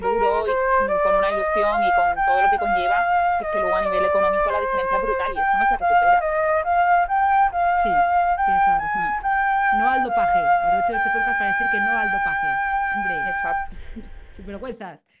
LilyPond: \new Staff \with { instrumentName = "flute" } { \time 4/4 \tempo 4 = 140 ais'4 c''4 d''4 dis''4 | f''4 g''4 f''2 | dis''4 d''4. c''4.~ | c''8 g''4 f''4 dis''4 f''8~ |
f''8 g''4 f''2 g''8~ | g''8 gis''4 g''2 f''8~ | f''4. g''2~ g''8~ | g''1 | }